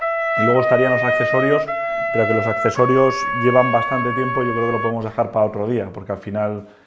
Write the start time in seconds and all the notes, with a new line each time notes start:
0.00 E5
0.54 D#5
1.66 E5
2.75 C#5